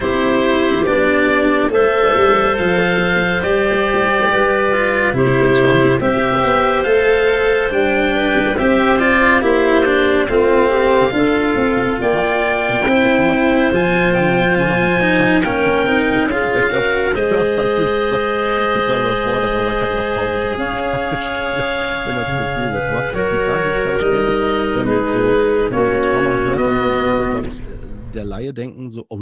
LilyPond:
<<
  \new Staff \with { instrumentName = "oboe" } { \time 4/4 \tempo 4 = 70 c''4 d''4 e''4 f''4 | d''2 c''4 e''4 | f''4 g''4 e''8 d''8 c''4 | f''2 g''2 |
gis''8 g''8 gis''4 g''4 f''4 | dis''1 | f''2. cis''4 | dis''4 b'4 cis''4 dis''4 | }
  \new Staff \with { instrumentName = "clarinet" } { \time 4/4 g'2 c''2~ | c''4 b'4 g'4 c''4~ | c''4. b'8 c''4 g'4 | f'8 g'8 a'4 d''4 c''4~ |
c''2 ais'4 gis'8 ais'8 | c''1 | cis''2~ cis''8 b'8 ais'4~ | ais'4 gis'4 fis'2 | }
  \new Staff \with { instrumentName = "cello" } { \time 4/4 e'4 d'4 a'2 | g'4. f'8 e'4 g'4 | a'4 d'4 g'8 f'8 e'8 d'8 | c'4 f'2 e'4 |
f'4. dis'8 cis'8 dis'8 f'8 fis'8 | gis'1~ | gis'2. fis'4 | dis'2 cis'4 b4 | }
  \new Staff \with { instrumentName = "tuba" } { \time 4/4 c'4 b4 a8 g8 f4 | g2 c4 c'8 b8 | a4 g4 c'4 ais4 | a4 d'8 c'8 ais4 c'4 |
f2 ais8 c'8 cis'4 | gis1 | cis'2 cis4 fis4 | g4 gis4 ais4 b4 | }
>>